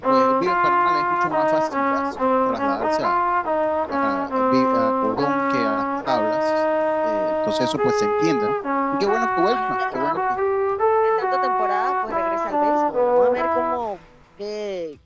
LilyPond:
\new Staff \with { instrumentName = "trombone" } { \time 4/4 \tempo 4 = 139 c'4 f'2 dis'4 | cis'4 c'4 cis'8 dis'8 f'4 | dis'4 cis'4 c'2 | cis'2 dis'2~ |
dis'2 gis'2 | cis'4 fis'2 e'8 fis'8 | g'4 a'4 fis'2 | e'4 d'4 b4 e'4 | }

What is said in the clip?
pues vive en Panamá, es mucho más fácil ya trasladarse a, a, Colón que a las tablas. Eh, entonces eso pues se entiende, ¿no? Y qué bueno que vuelva, qué bueno que... De tanto temporada, pues regresa al béisbol. Vamos a ver cómo, qué,